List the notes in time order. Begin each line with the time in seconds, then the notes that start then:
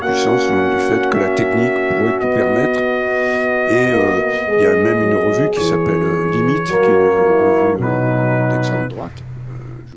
0.00 A#3 C#4 F#4 F#5
1.13 E5
2.19 B3 D#5
3.91 A#3
4.46 G#3 G#4
5.00 F#3
5.56 E3 C#5
6.67 F#3 A#3 F#4
7.24 E4
7.78 B2 F#3 D#4 B4